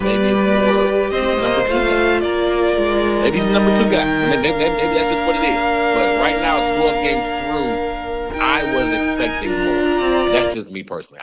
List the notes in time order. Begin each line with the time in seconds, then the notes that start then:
0.00 G3 G4 B4 D5
1.10 C4 C5 D#5
1.38 A#3
1.67 A3 F4 F5
2.20 A#3 A#4 D5
2.77 G#3
3.33 G3 D#4 D#5
3.91 D#3 G5
4.41 A#3 D4 F5
8.32 D#4 G5
9.17 G#5
9.44 D4 F4 A#5
9.96 C4 D5
10.28 A#3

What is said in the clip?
Maybe it's more of he's a number two guy. Maybe he's a number two guy. Maybe, maybe, maybe that's just what it is. But right now, 12 games through, I was expecting more. That's just me personally.